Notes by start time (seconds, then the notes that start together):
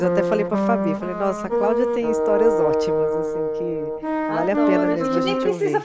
0.00 F3
0.50 G3
0.99 G#3
1.48 A#3
2.01 D#3
4.01 D#4
4.51 D4
4.98 C4